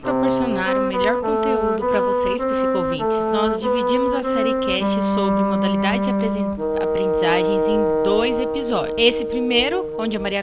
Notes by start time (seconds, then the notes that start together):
0.03 C3
0.64 C4
0.92 B3
1.22 A3
1.79 B3
2.38 C4
2.98 A3
3.61 B3
4.21 C4
4.79 G3
6.56 D#3